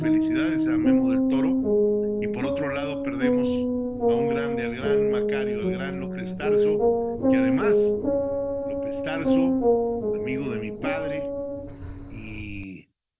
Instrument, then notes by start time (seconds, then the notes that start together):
tuba
0.00 D#4
0.83 C4
1.63 G#3
2.40 C#4
3.20 B3
3.99 A#3
4.82 G#3
5.61 F#3
6.41 G#3
6.79 A#3
7.21 C4
7.59 G#3
8.03 C#4
9.24 C4
9.61 A#3
10.01 G#3
10.82 C#4